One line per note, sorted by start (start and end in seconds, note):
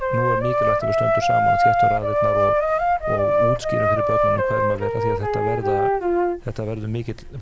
0.00 0.40 C5
0.40 0.80 D5
0.81 1.20 E5
1.20 2.00 F5
2.02 2.60 D5
2.60 2.79 D#5
2.79 2.99 F5
3.00 3.18 D#5
3.18 3.58 D5
3.62 3.97 D#5
3.97 4.37 D5
4.37 4.77 C5
4.79 5.19 A#4
5.21 5.61 G#4
5.61 6.00 G4
6.00 6.40 F4